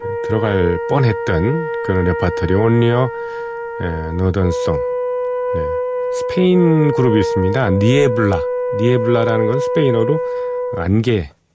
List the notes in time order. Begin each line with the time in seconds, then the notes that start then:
0.00 A#4
4.38 B4
6.51 A#4
7.64 B4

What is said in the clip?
들어갈 뻔했던 그런 레파토리 Only a 예, Northern Song. 네. 스페인 그룹이 있습니다. Niebla. Niebla라는 건 스페인어로 안개,